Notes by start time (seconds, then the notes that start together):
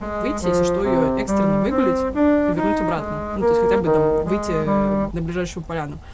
0.01 G#3
0.41 F3
0.82 C3
1.26 G3
1.69 C4
2.14 D4
2.56 D#4
2.96 G#3
3.40 A#3
3.84 D#3
4.24 G#3
4.65 G3